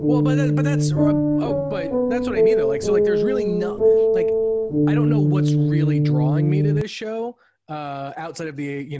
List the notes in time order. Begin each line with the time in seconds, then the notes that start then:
0.00 D3
0.96 D4
1.46 C#4
1.90 B3
2.34 A3
2.83 G#3
3.78 A3
4.70 D3